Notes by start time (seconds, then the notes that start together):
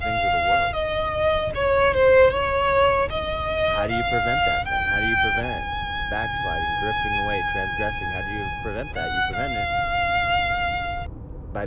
0.00 F5
0.73 D#5
1.54 C#5
1.94 C5
2.31 C#5
3.10 D#5
3.89 F5
4.65 G5
5.42 G#5
8.95 F#5
9.32 F5